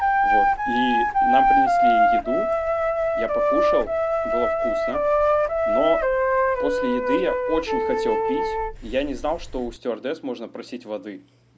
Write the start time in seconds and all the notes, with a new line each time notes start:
0.00 G5
0.57 G#5
1.14 G5
1.66 F5
2.24 E5
3.28 D5
3.86 E5
4.93 D5
5.48 E5
6.01 C5
6.55 B4
7.66 A4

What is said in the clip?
Вот. И нам принесли еду, я покушал, было вкусно, но после еды я очень хотел пить, я не знал, что у стюардесс можно просить воды.